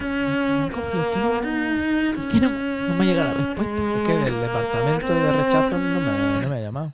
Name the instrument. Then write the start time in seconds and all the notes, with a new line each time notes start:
cello
0.00 C#4
0.71 A#3
1.43 D#4
2.15 C#4
3.56 G#3
4.29 A#3
5.01 C4
5.71 C#4